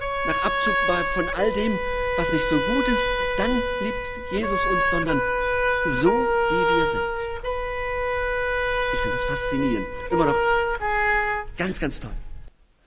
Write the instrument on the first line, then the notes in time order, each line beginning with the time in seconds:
oboe
0.00 C#5
1.37 B4
4.42 C#5
5.05 B4
6.04 A#4
7.43 B4
10.10 A#4
10.80 G#4